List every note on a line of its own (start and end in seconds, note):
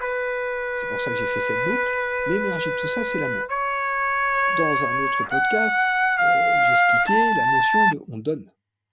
0.00 3.49 B4
3.49 5.25 C#5
5.30 6.18 F#5
6.18 7.06 F5
7.06 7.93 A5